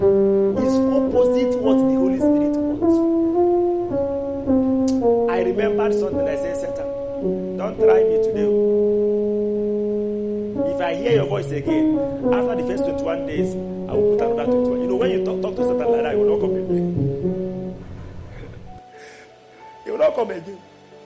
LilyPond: \new Staff \with { instrumentName = "tuba" } { \time 4/4 \tempo 4 = 108 g4 c'4 b4 c'4 | d'4 e'4 f'4 cis'4 | c'4 ais4 gis4 cis'4~ | cis'4 fis4 a4 gis4~ |
gis2. cis'4 | cis4 dis'8 cis'8 b4 cis'4 | fis4 gis8 ais8 b4 fis4 | b8 ais8 gis8 fis8 f8 cis8 fis4 | }